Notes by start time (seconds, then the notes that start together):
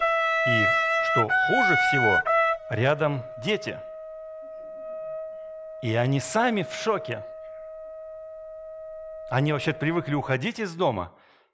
0.00 E5
1.28 F#5
2.25 E5
2.57 D#5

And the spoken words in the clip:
И что хуже всего, рядом дети. И они сами в шоке. Они вообще привыкли уходить из дома,